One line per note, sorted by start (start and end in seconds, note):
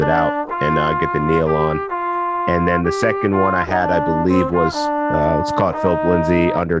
0.00 0.47 D4
0.49 1.45 F4
1.46 1.90 G4
1.90 2.83 F4
2.83 3.31 G4
3.32 3.68 F4
3.70 3.81 D#4
3.81 4.28 D4
4.28 4.52 C4
4.53 4.73 F4
4.73 5.68 D4
5.73 6.63 D#4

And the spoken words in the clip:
it out and uh, get the kneel on. And then the second one I had, I believe, was uh, let's call it Phillip Lindsay under